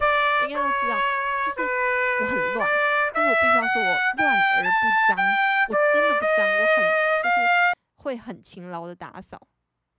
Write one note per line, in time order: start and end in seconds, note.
0.00 0.51 D5
0.54 1.56 C#5
1.56 2.59 B4
2.59 3.10 D5
3.14 3.61 E5
3.61 4.13 F#5
4.17 4.63 G5
4.63 5.15 A5
5.17 5.68 G5
5.72 6.21 D5
6.21 7.23 D#5
7.23 7.74 F5